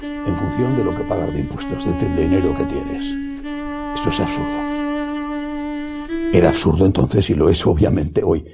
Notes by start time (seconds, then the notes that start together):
0.00 D4
1.57 C#4
3.43 D4
6.08 E4